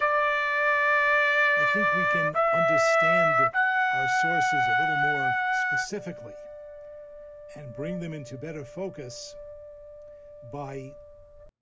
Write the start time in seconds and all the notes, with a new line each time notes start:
0.00 D5
2.34 E5
3.53 F#5
5.88 D5